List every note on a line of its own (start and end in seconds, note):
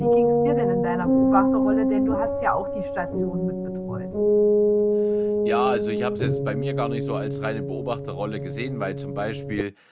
0.00 1.03 A#3
1.04 2.08 C4
2.09 3.12 C#4
3.12 4.12 F#3
4.12 6.19 G#3
6.22 9.58 C#3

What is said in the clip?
Wie ging es dir denn in deiner Beobachterrolle? Denn du hast ja auch die Station mitbetreut. Ja, also ich habe es jetzt bei mir gar nicht so als reine Beobachterrolle gesehen, weil zum Beispiel,